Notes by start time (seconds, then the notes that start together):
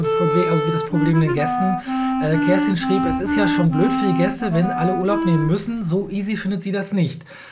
0.00 A4
0.90 D4
1.11 E4
1.25 F4
1.35 B3
1.84 C4
2.29 D4
2.78 C4
3.22 D4
3.68 C4
4.37 B3
4.49 A3
4.59 B3
5.05 E4